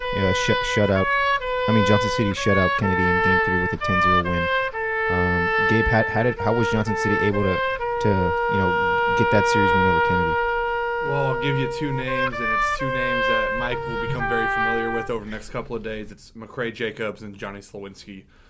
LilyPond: \new Staff \with { instrumentName = "oboe" } { \time 4/4 \tempo 4 = 127 b'2 cis''4 b'4~ | b'4 cis''4 a'2 | d''4 c''4 a'2~ | a'4. ais'4 a'4 c''8~ |
c''8 ais'2.~ ais'8~ | ais'1~ | ais'4. c''8 d''4 c''4~ | c''4 ais'4 g'2 | }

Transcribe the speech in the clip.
sh- shut out. I mean Johnson City shut out Kennedy in game three with a 10-0 win. Um, Gabe, how, how did how was Johnson City able to to you know get that series win over Kennedy? Well, I'll give you two names, and it's two names that Mike will become very familiar with over the next couple of days. It's McCray Jacobs and Johnny Slowinski.